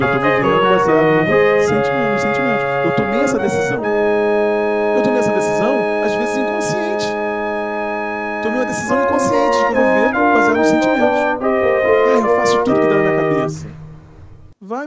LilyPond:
<<
  \new Staff \with { instrumentName = "trumpet" } { \time 4/4 \tempo 4 = 142 f''8 dis''8 cis''4 dis''2 | f''1 | fis''4 gis''2.~ | gis''1~ |
gis''1~ | gis''2 ais''4 gis''4 | f''4 g''2 dis''4~ | dis''4 d''4 dis''2 | }
  \new Staff \with { instrumentName = "horn" } { \time 4/4 cis''8 c''8 ais'2 c''4 | cis''1~ | cis''4 c''2.~ | c''1~ |
c''1~ | c''4 cis''2 c''4 | ais'4. c''8 d''4 c''4~ | c''4 ais'2. | }
  \new Staff \with { instrumentName = "trombone" } { \time 4/4 gis'4. fis'4. gis'4~ | gis'1 | ais'4 dis'2.~ | dis'1~ |
dis'1~ | dis'4 f'2 dis'4 | f'4 dis'4 d'4 g'4 | f'2 g'2 | }
  \new Staff \with { instrumentName = "tuba" } { \time 4/4 cis4 fis4 dis4 gis4 | cis2. cis'8 c'8 | ais4 gis2.~ | gis1~ |
gis1~ | gis4 cis'8 c'8 ais4 c'4 | d'4 dis'4 b4 c'8 ais8 | a4 ais4 dis2 | }
>>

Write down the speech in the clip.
eu estou vivendo baseado num sentimento, nos sentimentos. Eu tomei essa decisão. Eu tomei essa decisão, às vezes, inconsciente. Tomei uma decisão inconsciente de que eu vou viver baseado nos sentimentos. Ah, eu faço tudo que dá na minha cabeça. Vai,